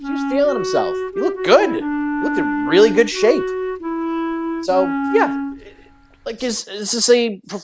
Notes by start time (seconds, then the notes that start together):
0.00 C#4
0.44 F#4
1.13 G4
1.34 F#4
1.56 E4
1.78 D4
3.11 F#4
3.79 E4
4.67 C#4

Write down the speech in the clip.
He's feeling himself. He looked good. He looked in really good shape. So yeah, like is is this a